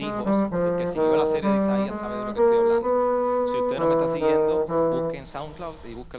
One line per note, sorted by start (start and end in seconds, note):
0.00 0.23 G#3
0.24 0.47 G3
0.51 0.93 F3
0.93 1.40 D#3
1.41 1.88 G3
1.88 2.34 G#3
2.36 2.81 A#3
2.81 3.74 B3
3.76 4.18 E3
4.18 4.65 D#3
4.67 5.14 E3